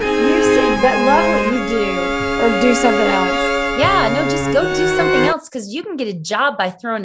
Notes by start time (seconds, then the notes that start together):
0.00 C4 D#4 G#4 G#5
0.76 G#3 G#4 C5
1.51 C#4 C#5 F5
3.84 C#3
4.56 D#3 F#4 F#5
4.95 C5